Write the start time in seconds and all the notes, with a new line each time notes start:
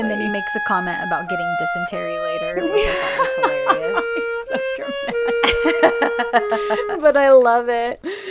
0.00 G#5
1.26 F5
1.90 D#5
2.56 C#5
3.18 C5
3.80 A#4
4.47 C5
4.79 C#5
5.11 A#4
6.35 G#4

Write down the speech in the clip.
And then he makes a comment about getting dysentery later, which I thought was hilarious. He's so dramatic. but I love it.